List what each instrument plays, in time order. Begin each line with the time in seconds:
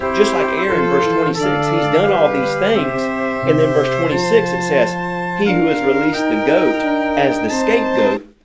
0.00 tuba C4, trombone E4, violin G4, trumpet C5
0.67 tuba F3, trombone F4, violin A4
1.03 tuba E3
1.34 tuba D3, trombone A4, violin D5
1.41 trumpet F5
2.04 tuba G3, trombone G4, violin B4
2.73 tuba C4, violin C5, trumpet E5
3.42 tuba C3
4.08 tuba F3, trombone F4, trumpet A5
5.44 tuba D4, violin A#4, trumpet F5
6.11 trombone D#4, tuba D#4, trumpet G5
6.81 tuba D4
7.49 tuba C4, violin C5, trumpet A5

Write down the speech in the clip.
Just like Aaron, verse 26, he's done all these things. And then verse 26, it says, He who has released the goat as the scapegoat